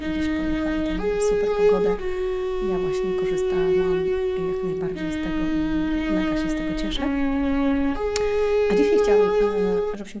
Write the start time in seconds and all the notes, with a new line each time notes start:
0.00 D#4
0.98 G#4
1.99 F#4
4.95 D#4
6.96 C#4
7.95 G#4